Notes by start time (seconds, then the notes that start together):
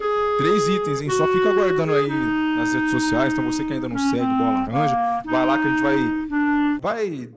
0.00 G#4
1.06 F#4
1.84 G#4
2.07 D#4
3.90 C#4
4.15 C4
4.70 A#3
5.24 D#4
6.28 D4